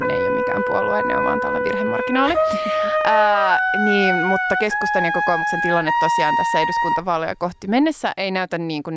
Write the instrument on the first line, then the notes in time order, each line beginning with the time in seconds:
trumpet
0.00 B4
2.33 D#5
3.49 F#5
4.68 G#5
5.85 A#5